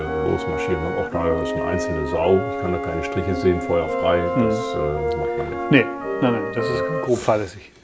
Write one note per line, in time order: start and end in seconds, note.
0.00 1.10 A#3
0.00 1.11 C#4
0.00 1.10 A#4
0.00 1.09 F#5
1.10 2.20 C4
1.10 2.20 D#4
1.10 3.83 G#4
1.10 2.21 D#5
2.20 3.84 C#4
2.20 3.27 C#4
2.20 6.00 F5
3.27 3.81 C4
3.83 4.38 A#3
3.83 4.91 C4
3.83 4.93 C5
4.38 4.92 A3
4.91 5.46 A#3
4.91 6.02 A#3
4.91 6.00 F4
5.47 6.54 C#4
6.00 6.55 G3
6.00 6.55 A#4
6.00 7.09 D#5
6.54 7.09 A3
6.54 7.08 C4
6.54 7.09 C5